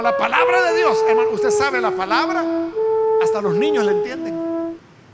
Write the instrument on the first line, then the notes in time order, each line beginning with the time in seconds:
horn
0.01 C#5
0.36 B4
0.66 A4
1.34 G#4
1.70 F#4
2.06 E4
2.72 A4
3.40 G#4
4.09 E4